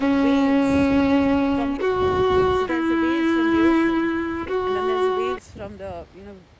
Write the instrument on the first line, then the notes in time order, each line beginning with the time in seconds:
violin
0.00 C#4
1.80 F#4
2.68 E4
4.48 F#4